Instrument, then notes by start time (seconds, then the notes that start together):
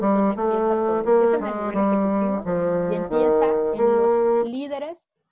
bassoon
0.00 G3
0.35 A3
1.04 A#3
1.40 G#3
1.73 G3
2.45 F3
3.09 D#3
3.77 A#3